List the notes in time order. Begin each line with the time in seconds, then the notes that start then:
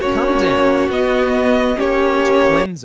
0.00 A#3 C#4 F#4 C#5
0.88 B3 D#5
1.75 A#3 C#4 G4 C#5